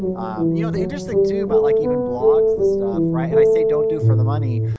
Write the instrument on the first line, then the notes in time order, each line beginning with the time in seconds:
tuba
0.00 F#3
0.37 E3
0.74 F#3
1.11 G3
1.49 A3
1.83 B3
2.20 A3
2.58 G3
2.93 E3
3.30 A3
4.01 A2